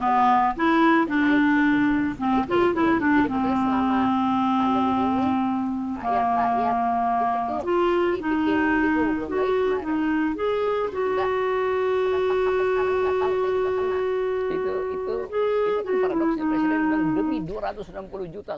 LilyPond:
\new Staff \with { instrumentName = "clarinet" } { \time 4/4 \tempo 4 = 110 b4 e'4 d'2 | c'8 f'8 e'8 d'8 c'2~ | c'2. ais4~ | ais2 f'4 dis'4~ |
dis'4 fis'4 dis'4 gis'4 | fis'1~ | fis'1 | gis'4 fis'8 e'8 dis'2 | }